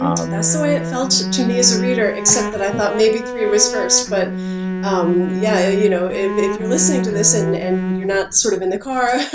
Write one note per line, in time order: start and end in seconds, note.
0.00 1.01 E3
1.01 2.02 F#3
2.03 2.53 G#3
2.53 3.04 A#3
3.04 4.06 B3
4.06 6.09 F#3
6.11 6.59 G#3
6.59 7.10 F#3
7.10 7.59 E3
7.59 8.10 F#3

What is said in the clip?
Um, That's the way it felt to me as a reader, except that I thought maybe three was first. But um, yeah, you know, if, if you're listening to this and, and you're not sort of in the car